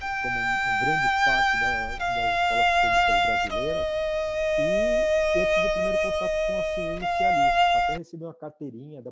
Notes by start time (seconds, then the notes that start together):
0.00 G5
1.99 F5
3.49 D#5
7.01 F5